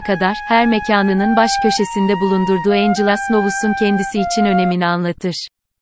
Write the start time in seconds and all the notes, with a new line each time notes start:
0.00 G#5
1.17 G5
1.77 A#5
2.68 F5
2.95 G5
4.15 F5